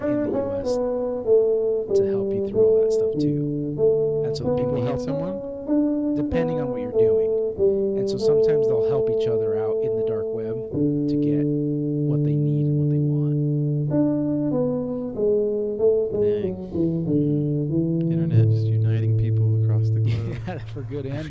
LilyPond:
\new Staff \with { instrumentName = "tuba" } { \time 4/4 \tempo 4 = 95 d'8 cis'8 b4 a4 g4 | a4 d4 a4 b4 | cis'4 d'4 b4 a4 | g4 a2.~ |
a4 d2.~ | d2 d'4 b4 | gis4 a8 gis8 fis8 e8 d4 | e4 a,2. | }